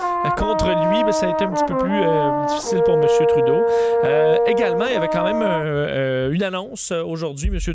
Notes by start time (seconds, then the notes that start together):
0.00 F4
0.39 D#4
1.51 D4
1.69 C4
1.87 D4
2.64 A#3
4.90 D#4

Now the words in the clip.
euh, contre lui, ben, ça a été un petit peu plus euh, difficile pour M. Trudeau. Euh, également, il y avait quand même une annonce aujourd'hui, M.